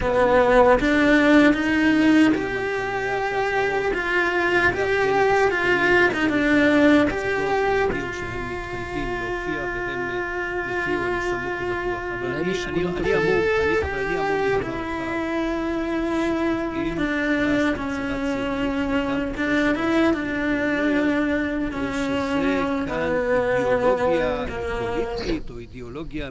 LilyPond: \new Staff \with { instrumentName = "cello" } { \time 4/4 \tempo 4 = 76 b4 d'4 dis'4 g'4~ | g'4 f'4 g'4 f'8. dis'16 | d'4 g'4 f'2~ | f'1~ |
f'8 a'4 g'4 e'4.~ | e'4. d'4 cis'4.~ | cis'8 d'8 e'8 d'2 cis'8~ | cis'4 b2 ais4 | }